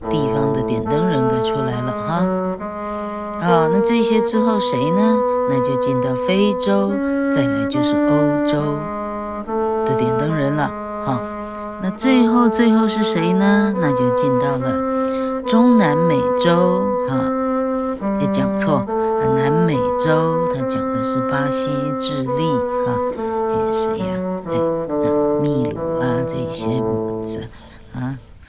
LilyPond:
\new Staff \with { instrumentName = "bassoon" } { \time 4/4 \tempo 4 = 70 a,4 a4 gis8 fis8 gis4 | ais4 b2. | cis'4 d'4 gis4 a4 | gis2 a2 |
b4 c'4 b2 | c'4 g4 a4 b4 | c'2 b4 a4 | fis8 e8 d4 e4 a,4 | }